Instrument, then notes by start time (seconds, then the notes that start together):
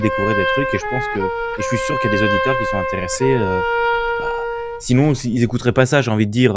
oboe
0.00 C5
0.81 G#4
1.19 A#4
1.57 C5
3.20 A#4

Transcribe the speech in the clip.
découvrir des trucs et je pense que. Et je suis sûr qu'il y a des auditeurs qui sont intéressés. euh, bah, sinon, s'ils écouteraient pas ça, j'ai envie de dire.